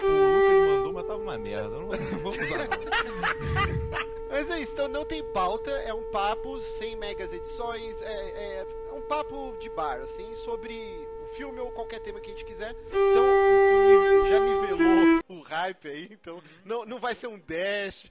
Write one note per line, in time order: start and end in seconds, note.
0.00 0.92 G4
0.92 12.92 A4
12.92 14.77 G4
14.77 15.21 E4